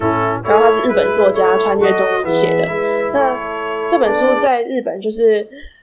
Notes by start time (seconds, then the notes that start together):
0.00 A2 C#4 E4 A4
0.43 A3 E4 A4 C#5
0.88 G#3 B4
1.33 A3 A4 C#5
1.78 F#3 F#4 D#5
2.22 E3 B3 G#4 E5
2.67 G#3 E4 B4
3.13 A3 A4 C#5
4.05 B3 D4 D5
4.28 G#4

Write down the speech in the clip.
然后它是日本作家穿越中医写的。那这本书在日本就是